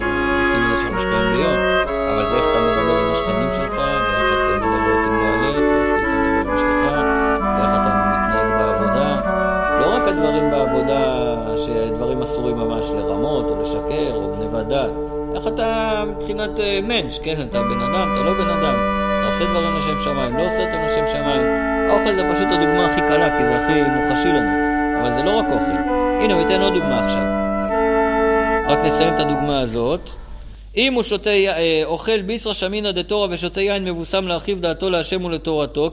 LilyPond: <<
  \new Staff \with { instrumentName = "flute" } { \time 4/4 \tempo 4 = 65 cis''4. dis''8 e''2 | dis''4 cis''4 a'4 d''4~ | d''4 cis''4 d''4 e''4 | fis''1~ |
fis''2. d''4~ | d''2 e''2 | fis''1~ | fis''4 e''2 fis''4 | }
  \new Staff \with { instrumentName = "oboe" } { \time 4/4 gis'4 ais'8 c''8 cis''2 | c''4 a'8 gis'8 a'4 gis'8 fis'8 | e'2 fis'4 a'4~ | a'1~ |
a'2. b'4~ | b'2 a'2~ | a'1 | b'2 a'2 | }
  \new Staff \with { instrumentName = "clarinet" } { \time 4/4 f'4 fis'4 gis'2~ | gis'8 fis'8 e'4 fis'8 e'8 d'8 cis'8 | b4 a4. d'4 cis'8 | d'1~ |
d'1~ | d'2. cis'4 | d'1~ | d'2 cis'4 a4 | }
  \new Staff \with { instrumentName = "bassoon" } { \time 4/4 cis'4 fis4 cis8 dis8 e8 fis8 | gis4 a4 d'8 cis'8 b8 a8 | g4 a8 g8 fis8 d8 a4 | d1~ |
d2. g4~ | g2 a2 | d2. d'8 cis'8 | b8 a8 g4 a4 d4 | }
>>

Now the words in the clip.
עושים את זה שלוש פעמים ביום, אבל זה איך אתה מדבר עם השכנים שלך, ואיך את מדברת עם בעלך, ואיך אתה מדבר עם אשתך, ואיך אתה מתנהג בעבודה. לא רק הדברים בעבודה, שדברים אסורים ממש, לרמות או לשקר או גנבת דעת. איך אתה מבחינת מנש, כן? אתה בן אדם, אתה לא בן אדם. אתה עושה דברים לשם שמיים, לא עושה אותם לשם שמיים. האוכל זה פשוט הדוגמה הכי קלה, כי זה הכי מוחשי לנו. אבל זה לא רק אוכל. הנה, הוא ייתן עוד דוגמה עכשיו. רק נסיים את הדוגמה הזאת. אם הוא שותה, אה, אוכל ביסרא שמינא דתורא ושותה יין מבוסם להרחיב דעתו להשם ולתורתו,